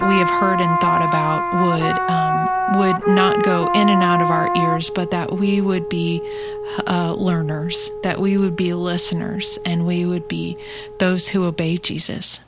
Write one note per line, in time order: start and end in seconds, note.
0.00 1.79 F4
1.81 3.01 F#4
3.01 3.60 G#4
3.60 4.79 F4
4.79 11.99 G#4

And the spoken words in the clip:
we have heard and thought about would um, would not go in and out of our ears, but that we would be uh, learners, that we would be listeners, and we would be those who obey Jesus.